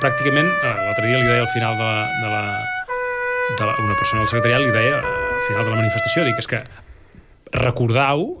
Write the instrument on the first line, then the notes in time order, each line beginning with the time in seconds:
trumpet
0.00 D5
0.76 E5
1.41 F#5
2.88 B4
3.58 C#5
4.31 D5
5.02 B4
5.72 E5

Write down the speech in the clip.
pràcticament, eh, l'altre dia li deia al final de la, de la, de la, una persona del secretariat li deia eh, al final de la manifestació, dic, és que recordau